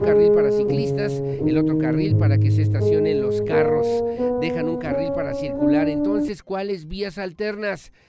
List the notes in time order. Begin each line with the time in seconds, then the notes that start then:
0.00 G#3
0.68 C#3
1.40 D#3
2.09 G#2
2.79 G#3
3.50 A#3
4.17 B3
4.88 C#4
5.58 D4